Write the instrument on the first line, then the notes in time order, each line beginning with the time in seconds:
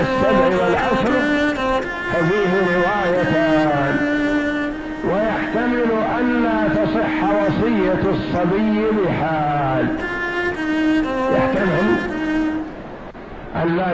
cello
0.00 C4
0.52 A#3
0.80 C4
1.07 D4
1.56 C4
1.82 F4
3.16 D#4
3.68 D4
4.72 D#4
10.00 F4
10.55 D#4
11.03 C4
11.59 F4
12.09 D#4